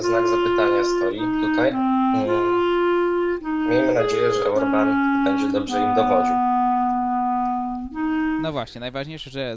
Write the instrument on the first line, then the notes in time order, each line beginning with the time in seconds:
clarinet
0.00 F4
1.14 D#4
1.69 C4
2.25 F4
3.40 D#4
3.95 G#4
4.54 C#4
5.66 B3
7.91 D#4